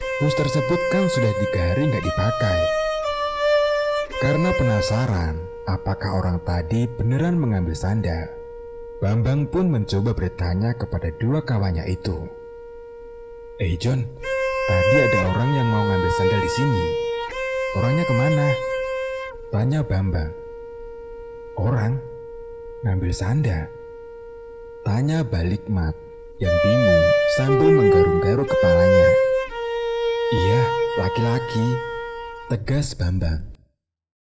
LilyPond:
\new Staff \with { instrumentName = "violin" } { \time 4/4 \tempo 4 = 59 c''2 dis''4 d''4 | c''4 ais'2.~ | ais'1~ | ais'2 c''4 ais'4~ |
ais'4 c''2 ais'4~ | ais'1~ | ais'2 d''4 g'4 | c''4 ais'2. | }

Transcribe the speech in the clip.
Bus tersebut kan sudah tiga hari nggak dipakai. Karena penasaran apakah orang tadi beneran mengambil sandal, Bambang pun mencoba bertanya kepada dua kawannya itu. Eh John, tadi ada orang yang mau ngambil sandal di sini. Orangnya ke mana? Tanya Bambang. Orang? Ngambil sandal? Tanya balik Mat yang bingung sambil menggarung-garuk kepalanya. Iya, laki-laki, tegas Bambang.